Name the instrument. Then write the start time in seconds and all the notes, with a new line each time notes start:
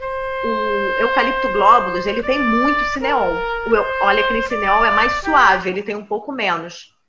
oboe
0.00 C5
2.22 D5
3.00 A#4
3.75 C5
4.49 D5
5.23 G4